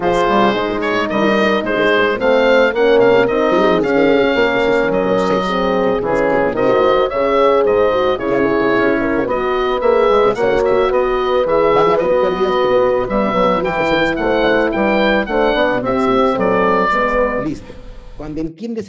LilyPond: <<
  \new Staff \with { instrumentName = "oboe" } { \time 4/4 \tempo 4 = 110 c''4. cis''8 dis''4 c''4 | f''4 fis''8 f''8 dis''4 f''4~ | f''4 dis''2 gis'4 | dis''4 e''4 dis''4 cis''4~ |
cis''4 dis''4 e''4 fis''8 e''8 | dis''4 e''4 dis''2 | e''4 g''4 fis''4 g''4 | fis''4 e''4 d''2 | }
  \new Staff \with { instrumentName = "horn" } { \time 4/4 gis'2 ais'4 gis'4 | c''4 ais'4. gis'4. | ais'2 gis'2 | c''4 cis''4 c''4 gis'4~ |
gis'8 ais'8 b'2 cis''4 | b'1~ | b'2 c''4 b'4 | c''8 d''8 g'4 a'4 b'4 | }
  \new Staff \with { instrumentName = "horn" } { \time 4/4 f'4 dis'2. | c'4 cis'4 dis'4 cis'4~ | cis'2 c'4 cis'4 | fis'4 gis'4. fis'8 e'4~ |
e'4 fis'4 gis'4 fis'4~ | fis'4 gis'4 fis'2 | b4 e'2. | d'4 c'2 b4 | }
  \new Staff \with { instrumentName = "bassoon" } { \time 4/4 f8 g8 gis4 g4 gis4 | a4 ais4 c'4 cis'4 | ais4 fis2 e4 | dis4 cis4 gis,4 cis4 |
cis'4 b4 ais8 gis8 ais4 | b4 e4 b2 | g8 fis8 e4 a4 g4 | a8 b8 c'4 fis4 gis4 | }
>>